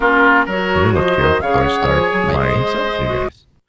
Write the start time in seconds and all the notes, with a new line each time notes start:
0.00 A#3 C#4 F4 A#4
0.45 F#3 A#4 C#5
0.52 F#4
0.94 F3 C5 D#5
1.19 D#3
1.40 C#3 G#4 C#5 F5
1.63 F#5
1.87 F3 G#5
2.12 F#3
2.34 G#3 C5 D#5
3.05 F#4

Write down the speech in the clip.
Let me look here before I start I lying think so. to you guys.